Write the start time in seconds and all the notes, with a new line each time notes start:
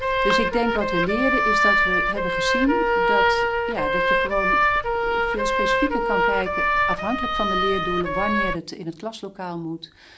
0.00 C5
0.51 A#4
0.80 C5
1.08 D5
2.15 C5
2.67 A#4
3.76 C5
4.29 D5
4.84 A#4
5.37 C5
5.90 A#4
6.45 D5
6.97 D#5
8.04 C#5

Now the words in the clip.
Dus ik denk wat we leren is dat we hebben gezien dat, ja, dat je gewoon veel specifieker kan kijken, afhankelijk van de leerdoelen, wanneer het in het klaslokaal moet.